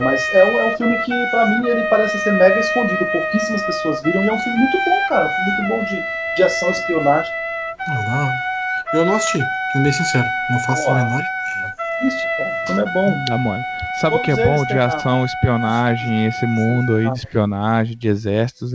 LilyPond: \new Staff \with { instrumentName = "trumpet" } { \time 4/4 \tempo 4 = 112 dis''4. e''8 fis''4 dis''4~ | dis''2.~ dis''8 e''8 | fis''8 g''4 fis''4 e''4.~ | e''2~ e''8 fis''4.~ |
fis''8 e''4 fis''2~ fis''8~ | fis''2 e''2 | fis''1~ | fis''1 | }